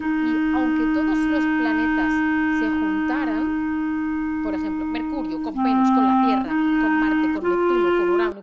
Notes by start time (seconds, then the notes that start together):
0.00 D#4
5.53 C4
6.45 D#4
7.41 F4